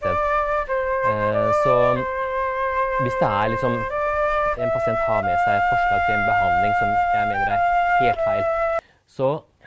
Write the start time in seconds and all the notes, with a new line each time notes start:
0.01 D5
0.67 C5
1.32 D5
1.96 C5
3.90 D5
4.57 E5
5.22 F5
7.33 G5
7.49 F5
8.15 E5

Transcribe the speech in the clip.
sted. Eh, så hvis det er liksom en pasient har med seg forslag til en behandling som jeg mener er helt feil, så